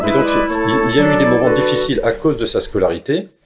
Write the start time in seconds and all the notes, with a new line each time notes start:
0.00 G#3 E4 B4 E5
0.24 D5
0.47 A3 A4 C#5
0.97 F#3 D4 D5
1.22 E4
1.40 D3 F#4 B4